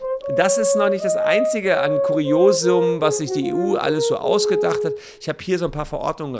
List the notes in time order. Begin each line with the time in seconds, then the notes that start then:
0.00 C5
0.21 C#5
0.98 D#5
1.61 C#5
2.23 C5
2.60 A#4
2.99 G#4
3.26 F#4
3.41 F4
3.82 A#4
4.20 G#4